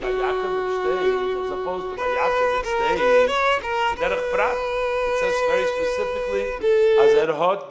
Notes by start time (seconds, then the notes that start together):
0.02 F#4
1.97 B4
2.64 A#4
2.96 B4
3.27 C#5
3.63 A#4
3.96 B4
6.61 A4